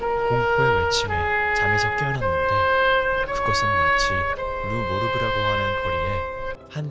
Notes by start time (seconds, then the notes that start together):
0.00 A#4
1.08 G#4
2.21 C5
3.26 C#5
4.37 C5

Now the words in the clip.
공포의 외침에 잠에서 깨어났는데 그것은 마치 루 모르그라고 하는 거리에 한